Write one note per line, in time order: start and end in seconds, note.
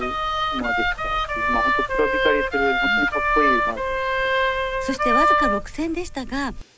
0.00 0.62 D#5
0.63 0.94 F5
0.97 1.28 D#5
1.28 1.88 D5
1.88 2.50 C5
2.51 3.11 F5
3.11 3.73 D5
3.76 4.98 C5
4.98 5.60 D5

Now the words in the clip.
馬でしたし、まあ、本当黒光りする本当にかっこいい馬でしたよ。そしてわずか6戦でしたが、